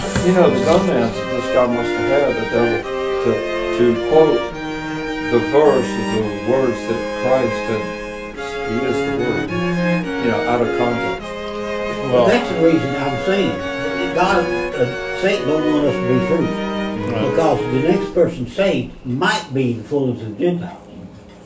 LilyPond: <<
  \new Staff \with { instrumentName = "violin" } { \time 4/4 \tempo 4 = 106 d''2 dis''4 f''4 | g''4 dis''2 d''4 | g''2 ais''4 gis''4~ | gis''2~ gis''8. f''4~ f''16~ |
f''16 fis''8 gis''4 fis''4 f''4 dis''16~ | dis''4.~ dis''16 f''2~ f''16 | fis''4 gis''4 fis''4 dis''4 | cis''4 dis''4 b'4 ais'4 | }
  \new Staff \with { instrumentName = "violin" } { \time 4/4 b'2 c''4 ais'4~ | ais'4 c''2 ais'4~ | ais'2. c''4~ | c''2~ c''8. gis'4~ gis'16~ |
gis'8. cis''8 c''8 ais'4 gis'8 ais'8 c''16~ | c''4.~ c''16 cis''2~ cis''16~ | cis''2.~ cis''8 b'8 | ais'2~ ais'8 gis'4 g'8 | }
  \new Staff \with { instrumentName = "viola" } { \time 4/4 g'2. f'4 | dis'8 f'8 g'4 f'2 | dis'1~ | dis'2~ dis'8. cis'4~ cis'16~ |
cis'16 dis'8 f'8 dis'8 cis'8 dis'8 f'8 fis'8 gis'16~ | gis'1 | cis'4 f'4 fis'2~ | fis'4 dis'2. | }
  \new Staff \with { instrumentName = "cello" } { \time 4/4 g2 c'4 d'4 | dis'8 d'8 c'8 ais8 a4 ais4 | dis4 dis'4 g4 gis4~ | gis2~ gis8. cis'4 cis16~ |
cis8. f4 ais4 cis'4 gis16~ | gis4.~ gis16 cis'4. b8. | ais4 b4 ais4 b4 | fis4 g4 gis4 dis4 | }
>>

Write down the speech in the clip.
you know, the dumbass that this guy must have had, the devil, to, to quote the verse as the words that Christ had, he is the word, you know, out of context. Well, Well, that's the reason I'm saying that God, uh, Satan don't want us to be fruitful right. because the next person saved might be the fullness of the Gentiles,